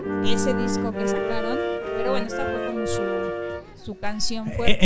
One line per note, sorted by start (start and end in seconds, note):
0.00 0.93 G2
0.00 0.91 A#3
0.00 0.92 D4
0.00 0.90 G4
0.91 1.16 G3
0.91 1.36 G4
0.91 2.27 A#4
0.91 1.80 D5
1.18 1.36 A3
1.36 1.81 A#3
1.36 1.81 F4
1.80 2.05 A3
1.80 2.26 G4
1.80 2.26 D#5
2.05 2.27 G3
2.27 2.70 A3
2.27 3.63 F4
2.27 2.73 C5
2.27 2.52 F5
2.52 2.73 D#5
2.70 3.60 A#3
2.70 3.63 A#4
2.70 3.64 D5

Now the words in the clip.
ese disco que sacaron, pero bueno, esta fue como su, su canción E- fuerte.